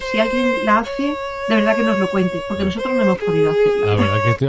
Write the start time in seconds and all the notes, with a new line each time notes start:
0.00 C5
0.83 C#5
2.77 C5
3.19 G#4
3.97 C#5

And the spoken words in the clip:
si alguien la hace, de verdad que nos lo cuente, porque nosotros no hemos podido hacerla. La verdad que estoy